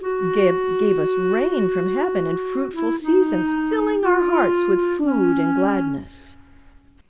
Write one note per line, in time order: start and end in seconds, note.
0.00 2.73 F#4
2.73 2.98 E4
3.01 4.00 D#4
4.00 5.00 F4
5.01 6.01 C#4